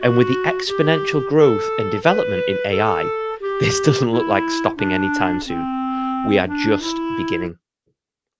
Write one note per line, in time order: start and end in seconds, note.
0.00 0.66 F#4
0.66 1.34 G4
1.36 2.03 A4
2.03 2.70 B4
2.70 3.38 A4
3.40 4.08 G4
4.09 4.75 E4
4.75 5.43 D4
5.46 6.46 C4
6.46 6.80 D4
6.80 7.48 E4